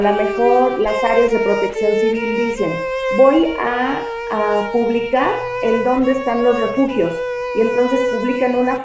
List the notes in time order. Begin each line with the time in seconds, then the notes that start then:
0.01 G4
0.86 C5
1.29 A#4
1.74 A4
2.14 A#4
2.55 C5
3.44 A#4
5.15 B4
6.03 C#5
6.88 B4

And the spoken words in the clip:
lo mejor las áreas de protección civil dicen, voy a, a publicar en dónde están los refugios y entonces publican una